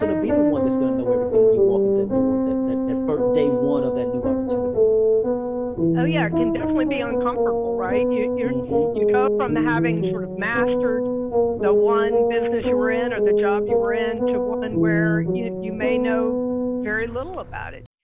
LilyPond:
\new Staff \with { instrumentName = "tuba" } { \time 4/4 \tempo 4 = 114 dis'8 d'8 c'4 b8 a8 g4 | c'2 b2 | c'8 b8 a4 b4 e4 | e'8 dis'8 cis'8 b8 ais4 b4~ |
b8 ais8 gis4 dis8 e8 fis4 | b4. ais8 gis4 ais4 | b4 gis4 ais4 b4 | e4 fis4 b2 | }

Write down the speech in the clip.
going to be the one that's going to know everything when you walk into that door, that that that first day one of that new opportunity. Oh yeah, it can definitely be uncomfortable, right? You you mm-hmm. you go from having sort of mastered the one business you were in or the job you were in to one where you, you may know very little about it.